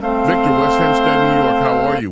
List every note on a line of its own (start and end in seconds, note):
0.00 2.00 A3
0.00 2.00 C4
0.00 2.00 C5
0.00 2.00 F5